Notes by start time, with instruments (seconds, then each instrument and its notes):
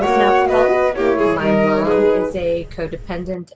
0.00 double bass A#3, horn F#4, violin C#5, flute F#5
0.47 double bass B3, violin B4, flute D#5
0.94 double bass A#3, horn E4, violin G4, flute C#5
1.17 double bass G#3, violin G#4
1.39 double bass G3, horn D#4, violin A#4, flute D#5
1.74 flute C#5
1.82 double bass G#3, violin G#4, flute B4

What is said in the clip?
was an alcoholic. My mom is a codependent